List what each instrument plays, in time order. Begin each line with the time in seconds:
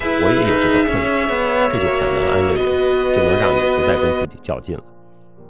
0.00 cello E4, viola G#4, violin B4 E5
0.44 cello D#4
0.86 cello C#4, violin C#5
1.29 cello B3
1.70 cello A#3, viola F#4
2.55 cello B3, violin B4 D#5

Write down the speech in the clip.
我也有这个困扰”，这就很能安慰人，就能让你不再跟自己较劲了。